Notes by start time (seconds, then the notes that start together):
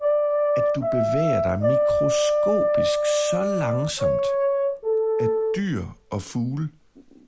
0.00 D5
0.81 E5
1.61 D5
3.97 C#5
4.82 A4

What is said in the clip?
at du bevæger dig mikroskopisk så langsomt, at dyr og fugle